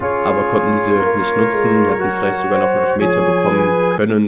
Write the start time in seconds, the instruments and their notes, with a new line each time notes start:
0.00 tuba C#4, trombone F4, horn G#4, trumpet C#5
0.98 tuba A#3, horn A#4
1.51 tuba G#3
1.97 tuba F#3, trombone F#4
2.49 horn C5
2.99 tuba F3, trombone G#4, horn C#5, trumpet G#5
3.47 horn B4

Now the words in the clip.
aber konnten diese nicht nutzen, hätten vielleicht sogar noch einen Elfmeter bekommen können.